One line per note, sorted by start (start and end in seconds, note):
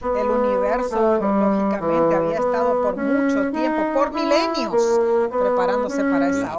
0.01 0.90 B3
0.90 1.19 A3
1.19 1.78 G3
1.79 2.35 E3
2.35 2.94 B3
2.95 3.52 C#4
3.52 4.11 D#4
4.13 4.71 E4
4.71 5.29 A#3
5.30 5.87 B3
5.87 6.46 C#4